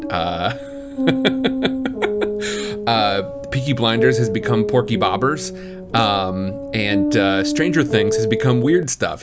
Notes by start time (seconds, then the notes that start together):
0.00 C#4
0.95 C4
1.94 G#3
2.95 C#4
3.94 A3
4.40 G#3
4.92 F#3
5.93 C#4
6.89 D4
7.88 A3